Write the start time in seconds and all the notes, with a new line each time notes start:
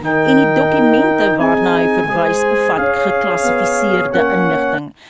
0.00 D#3 D#4 A#4 G5
0.73 D#4
1.38 C4 G#4 G#5
2.06 G#3 G#4 C5
2.76 C#4 C#5 F5
3.43 B3
4.11 A#3 C#4 F#5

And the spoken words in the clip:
en die dokumente waarna hy verwys bevat geklassifiseerde inligting.